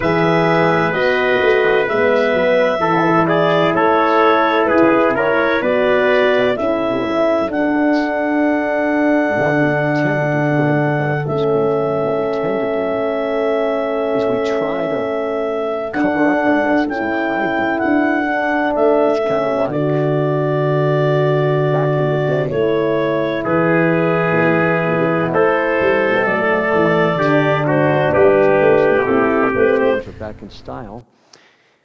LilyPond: <<
  \new Staff \with { instrumentName = "clarinet" } { \time 4/4 \tempo 4 = 64 e''4 dis''4 e''4. d''8 | cis''4 b'8 cis''8 d''4 e''4 | fis''1 | e''1~ |
e''4 fis''4 g''4 fis''4 | e''4 d''2. | cis''4 b'2 c''4 | d''4. c''8 b'4 a'8 b'16 c''16 | }
  \new Staff \with { instrumentName = "trumpet" } { \time 4/4 b'2. a'8 gis'8 | a'4 gis'8 ais'8 b'4 a'4~ | a'1~ | a'1~ |
a'1~ | a'1~ | a'4 gis'2 a'4~ | a'4 g'8 fis'8 g'2 | }
  \new Staff \with { instrumentName = "horn" } { \time 4/4 gis'4 fis'4 b4 e'4~ | e'2 fis'4 e'4 | d'1 | cis'1~ |
cis'4 d'4 e'4. d'8~ | d'8 cis'8 fis'2. | e'1 | a4 d'2 e'8 c'8 | }
  \new Staff \with { instrumentName = "tuba" } { \time 4/4 e4 b8 a8 gis8 fis8 e4 | a4 e'4 b4 cis'4 | d'2 d2 | a1~ |
a4 d'4 cis'4 d'4 | a4 d2. | a4 e2 a8 g8 | fis8 e8 d4 g8 a8 c'8 a8 | }
>>